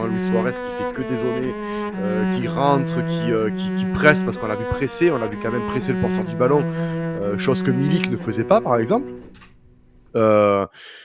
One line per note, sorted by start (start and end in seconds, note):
0.00 0.48 F#3
0.48 0.94 B3
0.94 1.43 A3
1.45 1.92 G#3
1.92 2.41 F#3
2.41 3.38 E3
3.39 4.33 F#3
4.33 4.82 B3
4.84 5.32 A#3
5.33 5.81 G#3
5.81 6.24 F#3
6.24 7.21 E3
7.23 8.20 F#3
8.23 9.20 B2